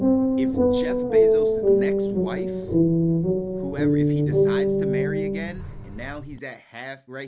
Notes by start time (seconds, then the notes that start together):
0.00 C4
0.56 B3
1.10 A3
1.62 G3
2.14 F#3
2.70 E3
3.22 F#3
3.77 D3
4.31 G3